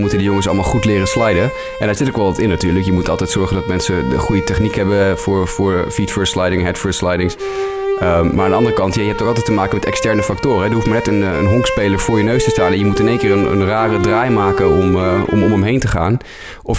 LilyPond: \new Staff \with { instrumentName = "violin" } { \time 4/4 \tempo 4 = 122 gis'8 ais'8 c''2. | ais'1~ | ais'1~ | ais'2~ ais'8 gis'8 g'4~ |
g'4 a'4 ais'2 | c''4 ais'2 c''4 | ais'4 a'4 g'2 | f'4 g'4. f'8 e'4 | }